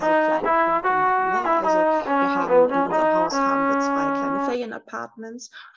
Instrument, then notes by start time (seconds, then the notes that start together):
trombone
0.01 D#4
0.44 E4
0.83 F#4
1.44 E4
1.63 D#4
2.06 C#4
2.48 B3
2.69 C#4
2.91 D#4
3.30 C#4